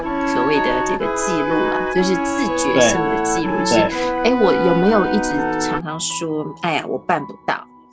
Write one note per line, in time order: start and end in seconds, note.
0.00 0.51 C#4
0.00 0.48 E4
0.00 0.99 C#5
0.00 0.98 A5
0.50 0.99 D#4
0.50 0.98 F#4
0.98 1.47 E4
0.98 1.48 G#4
0.98 1.96 B4
0.98 2.92 G#5
1.47 1.95 D#4
1.47 1.95 F#4
1.95 2.43 C#4
1.95 4.37 E4
1.95 3.41 C#5
2.45 2.92 B3
2.92 3.41 A3
2.92 3.40 F#5
3.42 3.90 F#3
3.42 3.90 A4
3.42 3.63 G#5
3.63 3.87 A5
3.90 4.86 B3
3.90 5.35 B4
3.90 5.80 F#5
4.37 4.84 C#4
4.84 5.80 B2
4.84 5.80 D#4
5.36 5.80 A4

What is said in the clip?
所谓的这个记录啦，就是自觉性的记录，就是哎，我有没有一直常常说，哎呀，我办不到，